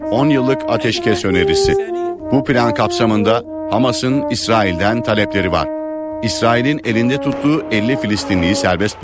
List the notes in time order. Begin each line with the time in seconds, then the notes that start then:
0.00 D#4
0.94 F4
1.26 G4
1.86 F4
2.18 D#4
2.51 D4
2.81 F4
3.12 A#3
3.42 D#4
4.09 D4
4.37 D#4
6.86 C#4
7.51 D#4
8.14 C#4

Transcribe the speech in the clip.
10 yıllık ateşkes önerisi. Bu plan kapsamında Hamas'ın İsrail'den talepleri var. İsrail'in elinde tuttuğu 50 Filistinliyi serbest